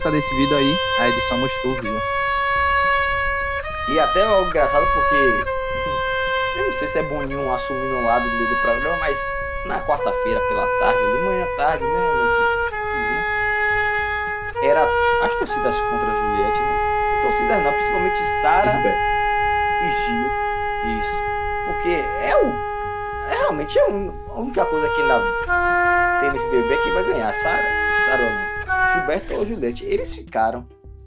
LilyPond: \new Staff \with { instrumentName = "oboe" } { \time 4/4 \tempo 4 = 66 c''2 cis''2 | dis''4 cis''4 c''2 | cis''2. b'4~ | b'4 ais'4 gis'2 |
ais'4 gis'2.~ | gis'1~ | gis'2. ais'4 | f'4 ais'4 gis'4. fis'8 | }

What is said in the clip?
Cadê esse vídeo aí? A edição mostrou o vídeo. E até é algo engraçado porque eu não sei se é Boninho assumindo um lado do programa, mas na quarta-feira pela tarde, ali, manhã tarde, né, noite vizinha, era as torcidas contra a Juliette, né? Torcidas não, principalmente Sara e Gil. Isso. Porque é o. É, realmente é um, a única coisa que ainda tem nesse bebê que vai ganhar. Sara, Sara ou não. Gilberto ou Juliette. Eles ficaram